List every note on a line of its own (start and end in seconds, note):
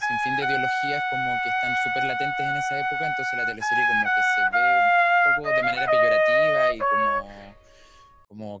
0.00 0.41 G#5
0.41 3.57 F#5
3.60 4.05 G#5
4.05 4.50 F#5
4.52 5.42 F5
5.44 5.62 D#5
5.62 5.73 F5
5.76 5.87 F#5
5.87 6.77 D#5
6.80 7.25 C#5